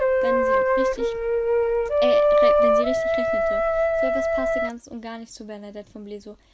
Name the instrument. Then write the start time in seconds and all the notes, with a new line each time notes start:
flute
0.00 C5
0.97 A#4
1.89 D5
2.83 E5